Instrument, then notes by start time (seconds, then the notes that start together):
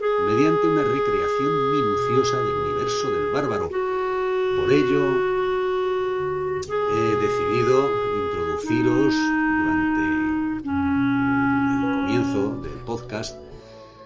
clarinet
0.00 G#4
3.69 F#4
6.68 G#4
8.63 D#4
10.63 C#4